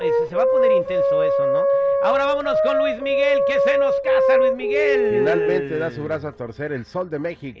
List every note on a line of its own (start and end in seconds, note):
0.00 0.27 A#4
0.32 0.84 C5
0.84 2.43 C#5
2.43 2.97 D#5
2.98 4.03 C#5
4.03 4.57 C5
4.59 5.66 G#4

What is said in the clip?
Eh, Se se va a poner intenso eso, ¿no? Ahora vámonos con Luis Miguel, que se nos casa, Luis Miguel. Finalmente da su brazo a torcer el sol de México.